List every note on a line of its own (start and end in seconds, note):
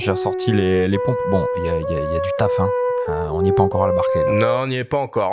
0.01 0.91 F#4
0.91 1.81 B4
1.81 2.37 C#5
2.38 3.05 B4
3.05 3.27 A4
3.28 3.71 G4
3.71 4.61 C5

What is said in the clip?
J'ai ressorti les, les pompes. Bon, il y a, y a- y a du taf, hein. Euh, on n'y est pas encore à la barquée, là. Non, on n'y est pas encore.